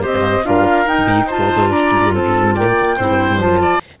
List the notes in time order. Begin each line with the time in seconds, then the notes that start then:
0.00 C4 G4 C5 D#5
0.44 D4 F4 A#4 F5
0.85 D#4 G5
1.26 F4 C5 A5
1.68 D4 D5 A#5
2.13 C4 A4 A5
2.54 A#3 D5 G5
2.96 C4 E4 C5
3.36 F3 F4 A5
3.61 D5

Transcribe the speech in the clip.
эт анан ошого бийик тоодо өстүрүлгөн жүзүм менен кызыл вино менен